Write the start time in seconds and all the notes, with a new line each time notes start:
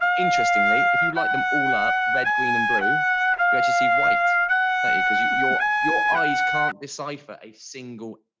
0.00 F5
1.15 F#5
2.24 G#5
2.80 F#5
3.38 F5
4.48 F#5
5.60 G#5
6.15 F#5